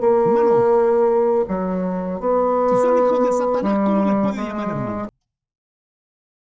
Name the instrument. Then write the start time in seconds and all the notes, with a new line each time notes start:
bassoon
0.00 A#3
1.48 F#3
2.19 B3
3.61 G3
4.35 G#3